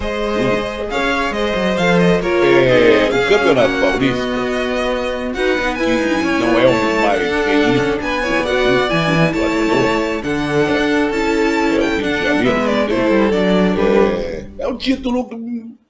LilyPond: <<
  \new Staff \with { instrumentName = "violin" } { \time 4/4 \tempo 4 = 135 dis''2 f''4 dis''4 | f''8 dis''8 cis''4 dis''4 f''4 | fis''4 dis''2. | fis''4 gis''2 a''4 |
fis''2 gis''4 fis''4 | gis''4 a''2 fis''4~ | fis''4 a''4. g''8 fis''4 | e''8 d''8 c''4 d''4 b'4 | }
  \new Staff \with { instrumentName = "violin" } { \time 4/4 c''2 cis''4 c''4~ | c''4 ais'4 gis'2 | fis'1 | b'2 cis''2 |
a'2 b'8 cis''8 d''4~ | d''4 cis''2 a'4~ | a'1 | b'4 a'2 g'4 | }
  \new Staff \with { instrumentName = "viola" } { \time 4/4 gis'1 | a'4 f'4 dis'4 cis'4~ | cis'4 b2. | fis'8 dis'8 e'2. |
d'2~ d'8 e'8 fis'4 | e'2. d'4~ | d'4 e'2 d'4 | b4 e'4 d'2 | }
  \new Staff \with { instrumentName = "cello" } { \time 4/4 gis2 cis'4 gis8 fis8 | f4 ais4 c'4 cis'4 | ais4 b2. | dis'8 b8 e'8 dis'8 cis'8 b8 a4 |
d'4. cis'8 b2 | e4 a2 d4 | d'4 cis'2 d'4 | gis4 a8 g8 fis4 g4 | }
>>